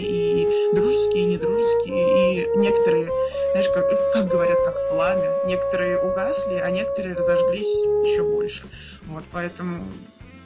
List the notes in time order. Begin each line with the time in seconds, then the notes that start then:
0.00 G#4
1.39 A#4
1.88 C5
2.34 A#4
3.06 C5
3.31 C#5
4.26 C5
4.72 C#5
7.13 C5
7.57 G#4